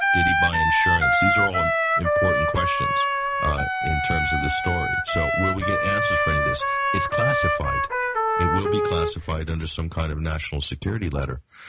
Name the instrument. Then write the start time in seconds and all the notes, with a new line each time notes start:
trumpet
0.00 G5
0.52 A5
1.00 F5
1.53 E5
2.04 D5
2.55 C#5
3.56 F#5
5.07 E5
5.60 D5
6.59 C#5
7.10 D5
7.63 C#5
7.90 B4
8.14 A4
8.64 G#4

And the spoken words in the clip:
Did he buy insurance? These are all important questions uh, in terms of the story. So will we get answers for any of this? It's classified. It will be classified under some kind of national security letter